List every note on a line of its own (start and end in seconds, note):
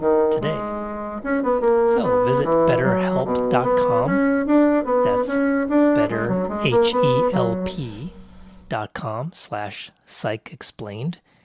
0.00 0.40 D#3
0.40 1.21 G#3
1.23 1.43 C#4
1.43 1.60 B3
1.60 2.01 A#3
2.02 2.43 B3
2.43 2.83 E3
2.83 3.24 F#3
3.24 3.62 B2
3.62 4.03 B3
4.05 4.46 C#4
4.46 4.84 D4
4.84 5.25 B3
5.26 5.67 C#4
5.69 6.09 D4
6.09 6.27 G#3
6.27 6.48 F#3
6.48 6.68 G#3
6.70 6.90 A#3
6.91 7.31 B3
7.31 7.71 F#3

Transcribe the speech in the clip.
today. So visit betterhelp.com. That's better, dot com slash psych explained